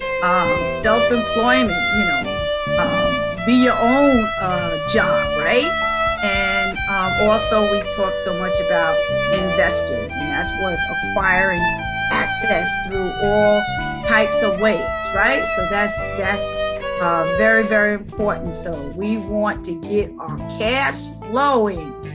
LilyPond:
\new Staff \with { instrumentName = "violin" } { \time 4/4 \tempo 4 = 107 c''4. d''8 dis''4 f''4 | d''2 e''2 | d''2 e''4 f''4 | g''8 f''8 dis''4 d''2~ |
d''2 g''2 | a''4 g''2 fis''4~ | fis''4 d''4 e''2~ | e''4 dis''4 cis''2 | }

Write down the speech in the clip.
um, self employment, you know, um, be your own uh, job, right? And um, also, we talk so much about investors, and that's what's acquiring access through all types of ways, right? So that's that's uh, very very important. So we want to get our cash flowing